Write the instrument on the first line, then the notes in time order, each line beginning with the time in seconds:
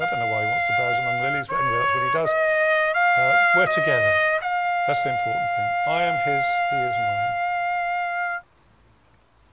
trumpet
0.00 F5
1.48 C#5
2.24 D#5
2.94 F5
3.66 D#5
4.41 F5